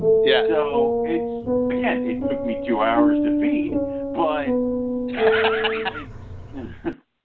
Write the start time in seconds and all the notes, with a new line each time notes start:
0.00 A3
0.71 A#3
1.45 B3
2.21 C#4
2.94 D4
3.71 C#4
4.45 B3
5.17 A3